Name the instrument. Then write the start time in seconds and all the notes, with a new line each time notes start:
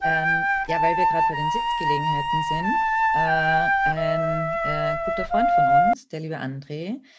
flute
0.00 G5
0.67 A5
1.32 A#5
2.62 A5
3.27 G5
3.95 E5
5.29 F5